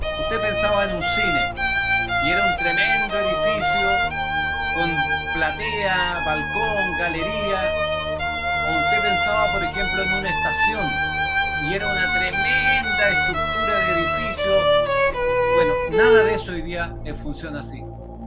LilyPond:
\new Staff \with { instrumentName = "violin" } { \time 4/4 \tempo 4 = 117 dis''2 f''4 g''4 | f''4 g''4 dis''4 f''4 | g''2. ais''4 | gis''2 dis''2 |
f''2. fis''4 | a''4 g''2 fis''4 | g''4 fis''4 e''2 | d''4 cis''8 b'4. a'4 | }